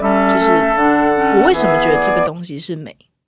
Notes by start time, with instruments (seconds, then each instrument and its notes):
0.00 bassoon G3, clarinet C#4, oboe A4, flute E5
0.39 bassoon A3
0.75 bassoon D3, clarinet D4, flute F#5
1.15 clarinet C#4
1.51 bassoon E3, clarinet B3, oboe G#4, flute E5
1.92 flute D5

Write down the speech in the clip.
就是我为什么觉得这个东西是美，